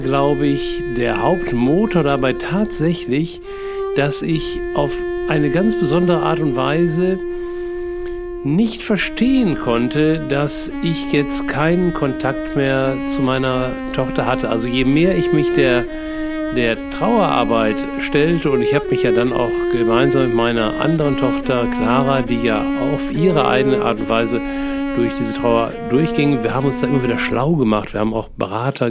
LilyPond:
\new Staff \with { instrumentName = "viola" } { \time 4/4 \tempo 4 = 70 f'1 | g'4 f'2.~ | f'2~ f'8 dis'4.~ | dis'8 cis'4 dis'4. cis'8 c'8~ |
c'4. f'4 dis'4 cis'8~ | cis'4. gis'8 fis'8 f'4. | dis'8 cis'8 b4 cis'4 gis4 | cis'2 ais4 b4 | }